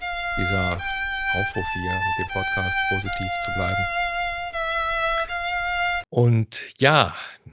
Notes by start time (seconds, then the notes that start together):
0.00 F5
0.78 G5
1.53 A5
2.28 G5
3.05 F5
4.52 E5
5.28 F5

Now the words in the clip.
dieser Aufruf hier mit dem Podcast positiv zu bleiben. Und ja,